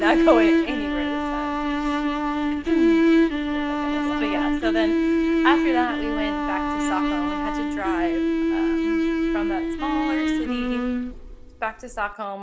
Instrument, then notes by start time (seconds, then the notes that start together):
viola
0.00 E4
0.67 D4
2.66 E4
3.30 D4
4.62 E4
5.87 D4
7.84 E4
9.78 D#4
10.45 B3